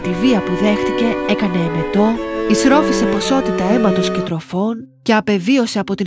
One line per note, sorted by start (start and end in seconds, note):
0.00 1.07 B2
0.00 2.14 D4
0.00 1.62 F#4
0.00 2.14 B4
1.07 2.15 B3
1.62 2.15 G#4
2.14 2.69 A3
2.14 3.21 E4
2.14 4.28 A4
2.14 3.22 C#5
2.70 3.20 G3
3.20 4.27 F#3
3.20 4.28 F#4
3.20 4.28 D#5